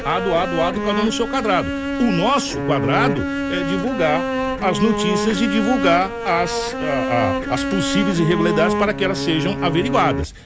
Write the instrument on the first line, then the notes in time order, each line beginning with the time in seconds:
cello
0.00 A#3
0.40 C4
0.74 G#3
1.07 C#4
2.52 C#3
3.17 C#4
3.87 C4
4.59 G#3
5.33 C#4
6.01 A#3
6.71 C4
7.44 C#4
8.16 G#3
8.86 C#3